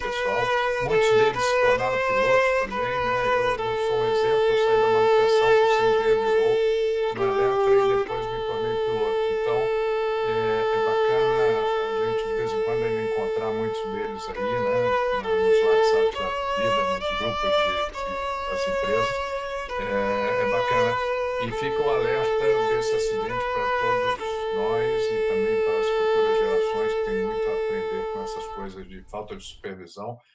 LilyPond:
\new Staff \with { instrumentName = "violin" } { \time 4/4 \tempo 4 = 67 b'4 a'8 b'8 c''4 b'4 | a'1 | g'4 a'2.~ | a'1 |
b'4 a'4 cis''4 d''4 | cis''2 b'2 | a'2 b'4 a'4~ | a'1 | }